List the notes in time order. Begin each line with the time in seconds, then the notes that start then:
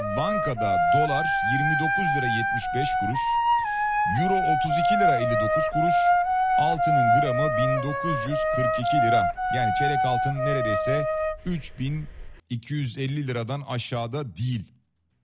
0.00 D#5
0.56 F5
1.07 G5
2.60 F#5
3.13 A#5
3.64 G#5
4.15 F#5
4.67 F5
5.18 D#5
5.71 F5
6.23 F#5
6.76 F5
7.24 D#5
7.76 C#5
8.28 D#5
8.81 F5
9.35 F#5
10.34 D#5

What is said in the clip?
Bankada dolar 29 lira 75 kuruş, euro 32 lira 59 kuruş, altının gramı 1942 lira. Yani çeyrek altın neredeyse 3250 liradan aşağıda değil.